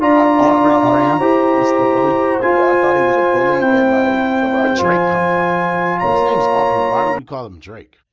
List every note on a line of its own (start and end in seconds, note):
0.00 1.20 D4
0.00 1.20 F4
0.00 1.19 D5
0.00 2.41 A#5
1.19 2.40 E4
1.19 2.40 G4
1.19 5.99 C5
2.41 3.61 F4
2.41 3.60 F4
2.41 3.61 G#5
3.60 4.80 C4
3.60 4.76 E4
3.60 4.81 G5
4.76 6.01 F3
4.76 7.17 F4
4.83 5.99 G#5
5.99 7.19 A#3
5.99 7.19 C#5
5.99 7.19 A#5